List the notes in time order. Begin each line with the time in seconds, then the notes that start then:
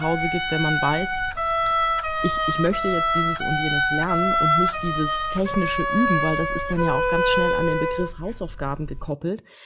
0.00 F#5
1.35 E5
2.02 D#5
2.72 E5
3.39 F#5
4.08 E5
4.72 D#5
5.44 C#5
6.76 B4